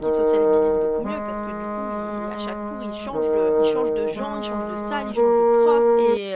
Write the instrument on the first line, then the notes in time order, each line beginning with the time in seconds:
bassoon
0.00 D#3
1.03 G#3
3.11 D#3
4.14 G#3
5.14 A#3